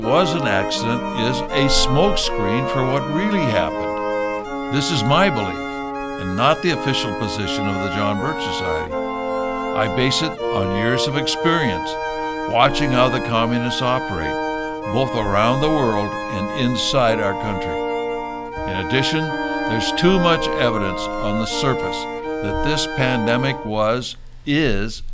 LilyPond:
<<
  \new Staff \with { instrumentName = "violin" } { \time 4/4 \tempo 4 = 81 dis''2 f''8 dis''8 cis''4 | dis''4 c''4 f''2 | gis''2 f''4 fis''4 | f''2 d''4 g''4~ |
g''4 gis''4 g''2 | gis''2. f''4~ | f''4 g''2. | f''2 g''2 | }
  \new Staff \with { instrumentName = "saxophone" } { \time 4/4 g'8 gis'8 ais'4 c''4 ais'4~ | ais'4 gis'2.~ | gis'2. ais'4 | c''2 ais'2~ |
ais'1 | c''2. ais'4~ | ais'2. c''4~ | c''4 ais'2. | }
  \new Staff \with { instrumentName = "saxophone" } { \time 4/4 dis'4. d'8 c'4 f'4 | dis'2 cis'2~ | cis'4 dis'4 cis'2 | c'2 f'4 dis'4~ |
dis'4 f'4 dis'2~ | dis'2. d'4~ | d'4 dis'2.~ | dis'4 d'4 dis'4 d'4 | }
  \new Staff \with { instrumentName = "bassoon" } { \time 4/4 c'4 g4 a4 ais8 gis8 | g4 gis4 cis'2~ | cis'4 c'4 cis'4 ais4 | a2 ais4 dis4 |
dis'4 d'4 dis'4 dis4 | gis2. ais4~ | ais4 dis'4 d'4 c'8 ais8 | gis4 ais4 dis2 | }
>>